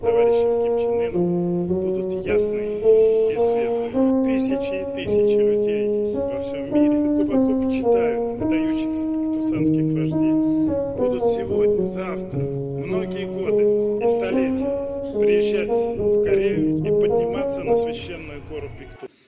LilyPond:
\new Staff \with { instrumentName = "tuba" } { \time 4/4 \tempo 4 = 107 ais2 f4 fis4 | gis4 a4 ais4 c'4 | cis'4 gis2 cis'4 | d'4 c'4 ais4 dis'4~ |
dis'4 dis4 dis'4 cis'8 b8 | ais8 gis8 fis4 cis4 fis4 | gis4 ais8 c'8 cis'4 gis4 | ais8 gis8 g8 dis8 gis8 ais8 cis'8 ais8 | }